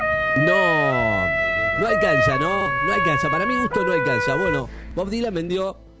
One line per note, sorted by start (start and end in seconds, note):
0.00 0.92 D#5
0.92 1.84 E5
1.88 2.31 D#5
2.31 3.69 C#5
3.71 4.63 B4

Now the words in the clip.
no, no alcanza, ¿no? No alcanza. Para mi gusto no alcanza. Bueno, Bob Dylan vendió